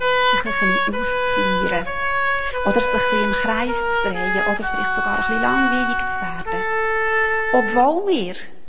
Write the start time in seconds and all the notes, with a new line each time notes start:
0.00 B4
0.45 C#5
0.92 B4
1.85 C#5
2.52 B4
3.67 A#4
4.13 G#4
4.61 F#4
6.45 A4